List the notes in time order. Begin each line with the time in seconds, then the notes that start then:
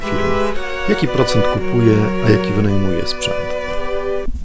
0.00 G#3 G4 B4 E5
0.52 A#3 F#4 C#5 F#5
1.03 B3 B4 D5
1.59 F#3 A#4 C#5
2.65 B3 B4 D5
3.73 G4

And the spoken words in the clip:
firmy? Jaki procent kupuje, a jaki wynajmuje sprzęt?